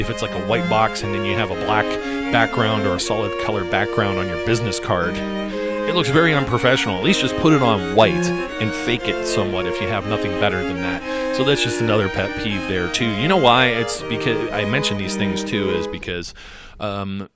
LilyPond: <<
  \new Staff \with { instrumentName = "violin" } { \time 4/4 \tempo 4 = 120 dis''4 f''4 cis''4 dis''4 | f''2 cis''4 d''4~ | d''2 dis''4 c''4 | f''4 fis''4 dis''4 f''8 fis''8 |
gis''4 fis''4 f''8 dis''8 cis''4 | dis''4 f''8 g''8 gis''2 | g''4 gis''8 g''8 f''2 | dis''2. b'4 | }
  \new Staff \with { instrumentName = "violin" } { \time 4/4 c''2 ais'4 gis'4~ | gis'8 ais'8 c''4 ais'2~ | ais'2. gis'4~ | gis'4 ais'4. gis'4. |
cis''2 c''4 ais'4 | gis'4. ais'8 c''4 ais'4~ | ais'4 dis''2 d''4 | ais'4 b'4 ais'4 gis'4 | }
  \new Staff \with { instrumentName = "viola" } { \time 4/4 gis'2 f'4 dis'4 | cis'4 c'4 f'2~ | f'2 dis'2 | cis'2 dis'4 cis'8 dis'8 |
f'4 dis'4 f'2 | dis'4 cis'4 dis'4 f'4 | dis'2 c''4 ais'8 gis'8 | g'4 gis'4 dis'2 | }
  \new Staff \with { instrumentName = "cello" } { \time 4/4 gis8 g8 f8 gis8 ais4 c'4 | cis'4 a4 ais2~ | ais2 g4 gis4 | cis'8 c'8 ais4 c'4 cis'4 |
f8. c'16 ais4 a4 ais4 | c'4 cis'4 c'4 d'4 | dis'8 d'8 c'8 ais8 gis4 ais4 | dis4 gis4 g4 gis4 | }
>>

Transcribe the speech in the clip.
if it's like a white box and then you have a black background or a solid color background on your business card it looks very unprofessional. At least just put it on white and fake it somewhat if you have nothing better than that. So that's just another pet peeve there too. You know why? It's because I mention these things too is because um,